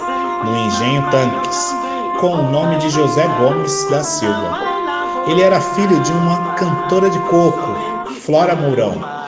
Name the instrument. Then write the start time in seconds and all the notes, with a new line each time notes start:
trombone
0.00 F4
2.35 D#4
2.92 F4
3.49 G4
4.03 E4
4.63 F4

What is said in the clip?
no Engenho Tanques, com o nome de José Gomes da Silva. Ele era filho de uma cantora de coco, Flora Mourão,